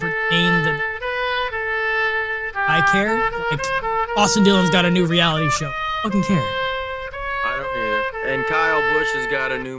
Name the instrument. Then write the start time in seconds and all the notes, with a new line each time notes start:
oboe
0.00 A4
1.00 B4
1.51 A4
2.53 G4
3.06 A4
3.31 A#4
3.58 C5
3.82 A4
4.07 A#4
5.08 D#5
5.35 D5
5.59 D#5
6.09 C5
7.12 C#5
7.62 C5
8.12 A4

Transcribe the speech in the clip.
pertain to I care. Like Austin Dillon's got a new reality show. Fucking care. I don't either. And Kyle Busch has got a new